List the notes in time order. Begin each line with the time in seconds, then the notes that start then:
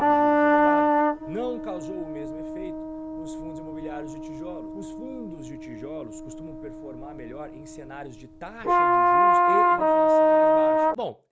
0.00 D4
1.14 D#4
8.66 F4
9.79 D#4